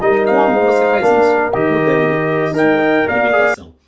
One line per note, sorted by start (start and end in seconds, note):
0.00 0.49 G3
0.00 1.01 D#4
0.00 0.53 A#4
0.00 0.25 D#5
0.26 1.53 F5
0.49 1.00 G#3
0.49 1.01 C5
1.01 1.52 A#3
1.01 1.52 D4
1.01 2.53 A#4
1.52 2.51 D#3
1.52 2.53 G4
1.52 2.55 D#5
2.51 3.02 D#4
2.51 3.30 A#4
2.51 3.05 D#5
2.57 3.08 G5
3.06 3.54 A#3
3.06 3.54 D5
3.06 3.54 F5
3.32 3.54 G#4